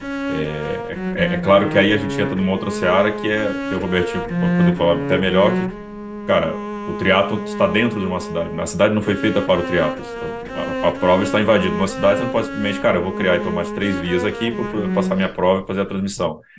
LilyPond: \new Staff \with { instrumentName = "cello" } { \time 4/4 \tempo 4 = 126 cis'4 ais4 fis8 f8 dis4 | cis4 gis2 cis'4 | ais4 f4 cis4 fis4 | gis1~ |
gis2. cis'4 | c'4 ais4 c'4 cis'4 | gis4 c'4 cis'4 gis4~ | gis4 cis'8 b8 ais8 gis8 fis4 | }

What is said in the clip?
é, é, é claro que aí a gente entra numa outra seara que é, que o Robertinho vai poder falar até melhor, que, cara, o triatlo está dentro de uma cidade. A cidade não foi feita para o triatlo. A, a, prova está invadindo uma cidade, você não pode simplesmente, cara, eu vou criar então mais três vias aqui para poder passar minha prova e fazer a transmissão.